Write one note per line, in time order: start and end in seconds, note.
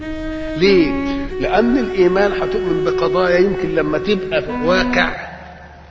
0.00 0.63 D#4
0.63 1.27 C#4
1.30 4.47 F#4
4.47 5.11 B3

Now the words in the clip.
ليه؟ لأن الإيمان هتؤمن بقضايا يمكن لما تبقى واقع